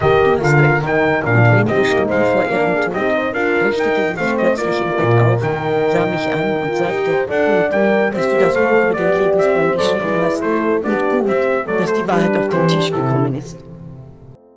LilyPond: <<
  \new Staff \with { instrumentName = "trumpet" } { \time 4/4 \tempo 4 = 144 dis''4 f''4 g''4 f''4 | dis''4 f''2 dis''4 | f''4 g''4 f''8 dis''8 d''4~ | d''4 g''2.~ |
g''4. fis''4 g''4 e''8~ | e''8 f''4 d''4 e''4 d''8~ | d''4 c''4 d''4 e''4 | d''8 c''8 b'4 c''4 a'4 | }
  \new Staff \with { instrumentName = "horn" } { \time 4/4 ais'2.~ ais'8 gis'8 | g'4 c''4 ais'8 gis'8 g'8 c''8 | ais'2 c''4 ais'4~ | ais'1~ |
ais'4 c''8 d''2 c''8~ | c''4. d''4. c''4 | b'4 a'4 g'2 | a'4 g'2. | }
  \new Staff \with { instrumentName = "horn" } { \time 4/4 g'4 f'4 dis'4 d'4 | dis'2 d'4 dis'4 | f'4 dis'4 c'4 f'4~ | f'4 dis'2. |
f'8 g'4 a'4 ais'4 g'8~ | g'8 a'4 g'2 a'8 | e'2 d'4 c'4 | a4 d'4 c'8 d'8 e'4 | }
  \new Staff \with { instrumentName = "double bass" } { \time 4/4 dis4 d4 dis4 ais,4 | c'8 ais8 gis4 ais4 c'4 | d'4 dis'4 a4 ais4 | ais,4 dis2.~ |
dis8 dis'4 d'4 g4 c'8 | ais8 a4 b4 c'4 fis8 | gis4 a4 b4 c'4 | fis4 g4 e4 c4 | }
>>